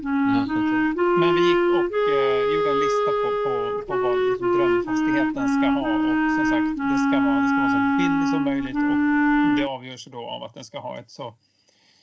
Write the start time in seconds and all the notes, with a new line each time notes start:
0.00 C#4
0.45 D#4
0.95 F4
1.89 G#4
3.88 F#4
4.39 F4
4.83 D#4
5.32 C#4
5.81 D#4
6.75 C#4
8.71 D4